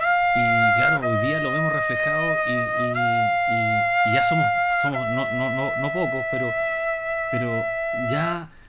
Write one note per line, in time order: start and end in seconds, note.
0.00 0.98 F5
1.01 2.94 D#5
2.94 4.91 F5
4.93 8.37 E5